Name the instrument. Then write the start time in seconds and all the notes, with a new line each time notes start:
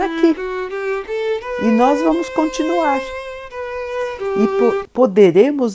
violin
0.00 E4
0.36 F#4
0.70 G4
1.07 A4
1.41 B4
2.10 C5
3.50 B4
4.18 G4